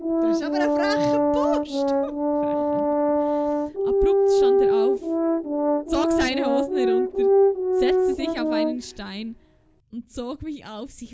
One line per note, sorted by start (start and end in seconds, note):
0.00 0.42 E4
0.42 1.67 D4
1.67 2.06 C#4
2.06 3.74 D4
3.74 5.00 G4
5.01 5.43 E4
5.44 5.86 D4
5.86 6.28 E4
6.28 6.67 C#4
6.67 7.09 F#4
7.13 7.54 G4
7.54 8.17 F#4
8.18 8.36 E4
8.36 8.77 D#4